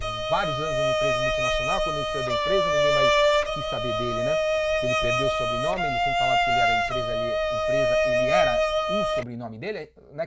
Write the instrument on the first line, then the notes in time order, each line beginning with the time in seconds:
violin
0.01 D#5
2.29 D5
3.45 D#5
5.77 F5
6.90 D#5